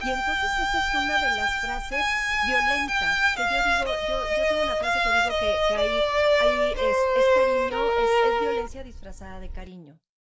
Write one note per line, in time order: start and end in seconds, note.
0.00 1.91 G5
1.91 2.88 G#5
2.88 3.36 G5
3.36 3.84 F5
3.85 4.82 D#5
4.83 5.29 F5
5.29 5.77 D#5
5.77 6.73 D5
6.76 7.70 C5
7.70 8.67 A#4